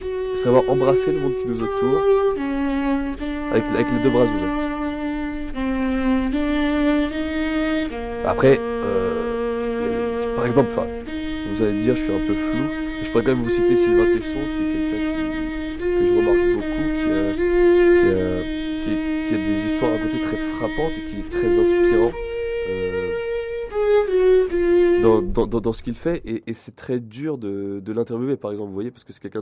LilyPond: \new Staff \with { instrumentName = "viola" } { \time 4/4 \tempo 4 = 76 fis'2 g'4 cis'4 | d'2. c'4 | d'4 dis'4 ais2~ | ais2 dis'2~ |
dis'4 f'4 dis'2 | f'4 dis'4 f'4 dis'4~ | dis'2. f'4 | ais'2 gis'8 fis'8 f'4 | }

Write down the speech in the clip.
savoir embrasser le monde qui nous entoure avec, les deux bras ouverts. Après, euh, par exemple, vous allez me dire, je suis un peu flou. Je pourrais quand même vous citer Sylvain Tesson, qui est quelqu'un que je remarque beaucoup, qui a qui a qui, a des histoires à raconter très frappantes et qui est très inspirant euh, dans, dans, dans, ce qu'il fait. Et, c'est très dur de, de l'interviewer, par exemple, vous voyez, parce que c'est quelqu'un